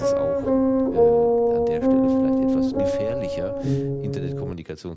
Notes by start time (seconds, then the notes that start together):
0.00 C#4
0.45 C4
0.95 A#3
1.81 C4
2.74 C#4
3.63 C#3